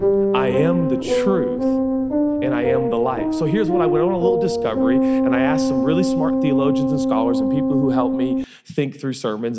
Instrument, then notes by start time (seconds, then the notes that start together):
tuba
0.00 G3
0.51 C4
1.07 B3
1.58 C4
2.10 D4
2.63 A#3
3.16 D#4
3.68 F4
4.20 A#3
4.74 C4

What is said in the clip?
I am the truth, and I am the life. So here's what I went on a little discovery, and I asked some really smart theologians and scholars and people who help me think through sermons.